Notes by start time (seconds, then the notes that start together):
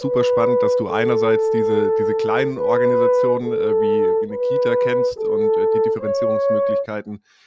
0.00 B4
0.86 A4
2.56 B4
3.42 A4
4.29 B4
5.16 A4
5.99 C#5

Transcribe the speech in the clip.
Super spannend, dass du einerseits diese, diese kleinen Organisationen äh, wie, wie eine Kita kennst und äh, die Differenzierungsmöglichkeiten,